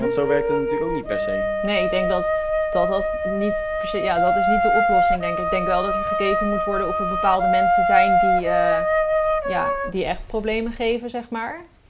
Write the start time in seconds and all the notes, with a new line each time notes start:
0.00 A#4
1.03 D#5
4.14 F5
5.19 D#5
7.38 F5
8.42 D#5
9.41 C#5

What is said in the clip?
Want zo werkt het natuurlijk ook niet per se. Nee, ik denk dat dat, dat niet ja, dat is niet de oplossing, denk ik. Ik denk wel dat er gekeken moet worden of er bepaalde mensen zijn die, eh, ja, die echt problemen geven, zeg maar.